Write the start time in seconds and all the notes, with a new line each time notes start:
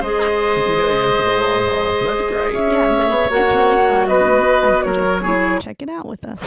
0.00 G#3 G#4 C5 D#5
2.51 C#4 C#5 E5
3.09 B3
3.29 A#3 F#4 F#5
4.07 B3 B4 D#5
4.82 F#3 A#4 C#5
5.22 E4 G#4